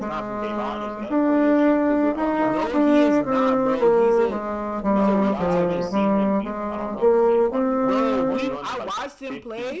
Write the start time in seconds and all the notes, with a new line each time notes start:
0.00 G#3
1.09 D4
2.16 D#4
2.72 D4
3.24 C4
3.79 A#3
4.29 G#3
4.82 G3
5.38 F3
5.90 G3
6.43 G#3
7.00 A#3
7.50 C4